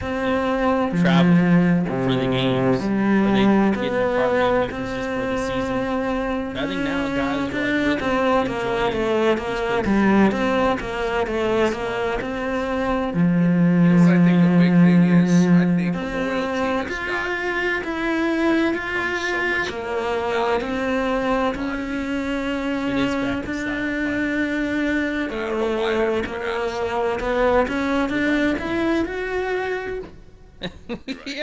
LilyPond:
\new Staff \with { instrumentName = "cello" } { \time 4/4 \tempo 4 = 64 c'4 f4 c4 g4 | b4 c'2 cis'4 | d'8 c'8 ais8 a8 ais8 g8 c'8 ais8 | a8 ais8 c'4 f2~ |
f4 c'4 f'4 e'4 | f'4 ais4 c'4 cis'4~ | cis'4 d'2 a4 | ais4 b8 cis'8 d'8 e'8 fis'4 | }